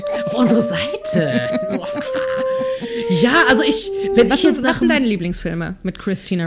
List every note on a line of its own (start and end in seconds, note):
0.00 1.01 D5
1.01 1.77 D#5
1.80 2.04 D5
2.04 2.80 C5
2.81 3.31 A#4
3.31 3.82 A4
3.82 4.33 G4
4.35 4.60 F#4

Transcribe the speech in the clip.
auf unsere Seite. ja, also ich, wenn Was, ich jetzt ist, nach was sind deine Lieblingsfilme mit Christina